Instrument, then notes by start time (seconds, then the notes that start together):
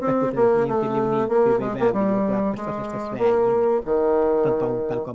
bassoon
0.00 C4
0.35 A#3
0.67 A3
1.28 A#3
1.59 G#3
1.79 A#3
1.92 G3
2.55 G#3
3.18 A#3
3.85 D#3